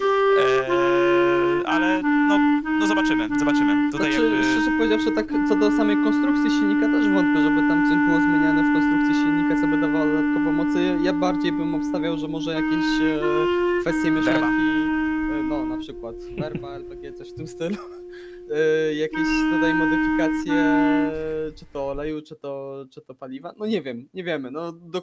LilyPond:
\new Staff \with { instrumentName = "clarinet" } { \time 4/4 \tempo 4 = 91 g'4 f'4. dis'8 d'4 | dis'4 d'4 dis'2 | d'1~ | d'1~ |
d'2. dis'4 | f'4 dis'2. | f'1~ | f'4 dis'2 d'4 | }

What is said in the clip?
Eee, ale no, no zobaczymy, zobaczymy. Tutaj znaczy, jakby... szczerze powiedziawszy, tak co do samej konstrukcji silnika też wątpię, żeby tam coś było zmieniane w konstrukcji silnika, co by dawało dodatkowo mocy. Ja bardziej bym obstawiał, że może jakieś e, kwestie mieszanki, no na przykład werwa, LPG, coś w tym stylu, e, jakieś tutaj modyfikacje, czy to oleju, czy to, czy to paliwa, no nie wiem, nie wiemy, no do